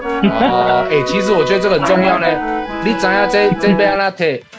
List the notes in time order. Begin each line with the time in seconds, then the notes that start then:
0.00 A#3 C#4 C#5 F#5
0.21 G#3 B4 E5
0.43 F#3 F#4 A#4 D#5
0.66 E5
0.88 B3 B4 D#5
1.76 C#4 E4 E5
1.99 G#4
2.21 B3 D#4 B4 F#5
2.39 A3
2.64 G#3 E4 G#5
2.86 F#3
2.99 E3
3.10 B3 F#5
3.34 D#4
3.52 E3 E4 G#5
3.74 D#4